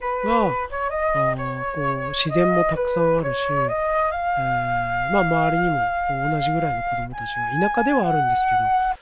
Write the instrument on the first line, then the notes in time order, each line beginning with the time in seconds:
flute
0.01 B4
0.70 C#5
0.90 D#5
1.37 C#5
2.29 D#5
2.75 B4
3.22 C#5
3.68 D#5
4.11 F5
7.12 G#5
8.02 F#5